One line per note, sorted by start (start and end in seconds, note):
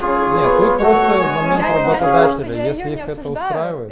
0.00 0.41 C#3
0.00 0.80 F4
0.00 0.78 G#4
0.00 0.79 C#5
0.42 0.80 B3
0.78 1.19 A3
0.78 1.40 F#4
0.78 1.58 C#5
0.78 1.18 F#5
1.18 1.98 G#3
1.18 1.78 G#5
1.40 1.60 C#4
1.60 2.01 D#4
1.60 2.00 C5
1.82 1.97 F#5
1.97 2.38 C#3
1.97 2.41 C#4
1.97 2.41 G#4
1.97 2.37 F5